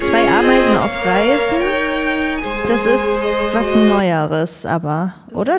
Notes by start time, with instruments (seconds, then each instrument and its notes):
0.00 cello C#4, viola F4, violin G#4 C#5
0.40 cello C4, violin D#5
0.79 cello A#3, viola A#4, violin C#5 F5
1.59 cello D#4, violin G5
2.36 viola G#4, violin C5 G#5
2.44 cello G#3
3.21 violin D#5
3.60 viola F#4